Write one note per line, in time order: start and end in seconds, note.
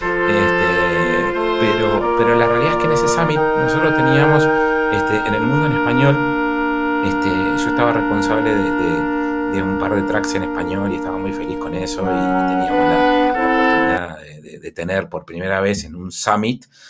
0.00 1.33 F3
0.00 3.33 F4
0.00 1.34 A4
0.00 1.98 C5
1.33 2.00 A3
1.33 2.00 C5
1.98 2.65 A#3
1.98 12.65 A#4
1.98 3.32 D5
2.65 3.32 A#2
3.33 5.33 D#3
3.33 5.33 D#4
3.33 5.34 G5
5.33 11.99 A#3
5.33 12.00 D4
5.33 12.00 F5
12.00 12.67 F#3
12.00 12.66 C#4
12.00 13.97 F#5
12.65 13.34 B3
12.65 13.33 D4
12.65 13.32 B4
13.33 13.97 C4
13.33 13.97 E4
13.33 13.97 A4